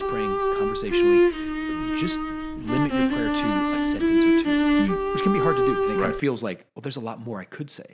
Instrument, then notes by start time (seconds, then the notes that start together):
viola
0.00 G4
0.90 F4
1.31 D#4
2.68 D4
2.89 C4
3.10 D4
4.00 E4
4.44 D4
4.87 G4